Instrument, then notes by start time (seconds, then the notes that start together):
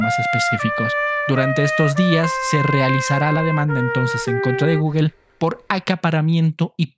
trumpet
0.00 F5
0.58 D5
1.34 D#5
1.95 D5
2.22 C5
3.68 A#4
4.26 G4